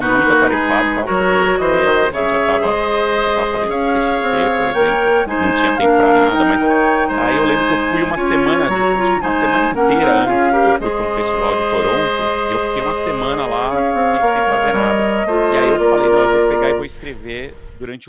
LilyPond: <<
  \new Staff \with { instrumentName = "flute" } { \time 4/4 \tempo 4 = 114 b'2 cis''4 dis''4 | e''4 dis''2 f''4~ | f''4 g''4 gis''4 f''4 | g''4. gis''2~ gis''8~ |
gis''8 ais''4 gis''4 fis''4 f''8~ | f''8 dis''2.~ dis''8~ | dis''2 f''2 | dis''2 d''2 | }
  \new Staff \with { instrumentName = "oboe" } { \time 4/4 fis'4 gis'4 ais'4 c''4 | cis''4 c''2 cis''4~ | cis''2 c''4 ais'4~ | ais'8. cis''8. c''2 cis''8~ |
cis''4. c''4 ais'4 gis'8 | ais'8 c''2.~ c''8~ | c''2 cis''2~ | cis''4 c''4 ais'2 | }
  \new Staff \with { instrumentName = "clarinet" } { \time 4/4 dis'2 fis'2 | gis'1~ | gis'4 ais'4 dis'4 d'4 | dis'2.~ dis'8 f'8~ |
f'8 fis'8 f'8 dis'4 cis'8 dis'8 f'8 | g'8 gis'2.~ gis'8~ | gis'2. ais'4~ | ais'4 f'2. | }
  \new Staff \with { instrumentName = "bassoon" } { \time 4/4 b8 ais8 gis4 fis4 e8 dis8 | cis4 gis2 cis'4 | c'4 ais4 gis4 ais4 | dis'8 dis4 gis2 cis'8~ |
cis'8 fis4 gis4 ais8 c'8 cis'8~ | cis'8 gis2.~ gis8~ | gis2 cis'8 c'8 ais8 gis8 | g4 a4 ais2 | }
>>